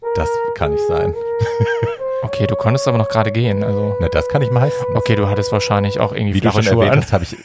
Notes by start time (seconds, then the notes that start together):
0.02 A#4
0.60 G#4
1.12 A#4
1.97 C5
2.26 C#5
3.41 B4